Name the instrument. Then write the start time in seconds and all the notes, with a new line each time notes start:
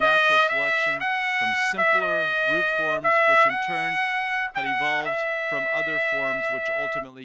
trumpet
0.00 D#5
0.48 E5
1.00 F#5
1.77 E5
2.00 D#5
3.03 E5
3.49 F#5
4.54 G5
4.65 F#5
5.04 E5